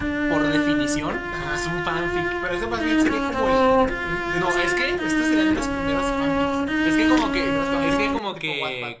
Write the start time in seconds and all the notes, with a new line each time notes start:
0.00 D4
1.12 F4
2.78 D#4
3.08 C#4
3.33 C4
3.88 F4
4.98 D#4
5.58 C#4
6.67 D#4
7.20 C#4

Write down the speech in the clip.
Por definición, Ajá. es un fanfic. Pero eso más bien sería como el. de No, los- es que- Estos serían de los primeros fanfics. Es que como que, es que como que, Wattpad.